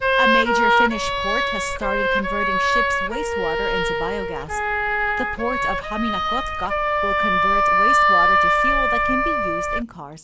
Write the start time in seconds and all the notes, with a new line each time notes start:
0.00 C5
0.45 A#4
0.89 C#5
1.80 C5
2.22 C#5
3.10 A#4
4.48 G#4
5.37 C#5
5.82 D#5
6.69 D5